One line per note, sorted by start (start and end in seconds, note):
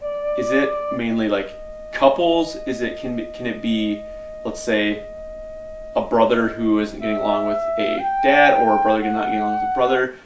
0.00 0.98 D5
0.98 6.98 D#5
6.99 7.98 E5
7.98 8.98 G5
8.99 9.99 F#5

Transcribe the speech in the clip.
is it mainly like couples? Is it can can it be, let's say, a brother who isn't getting along with a dad, or a brother not getting along with a brother?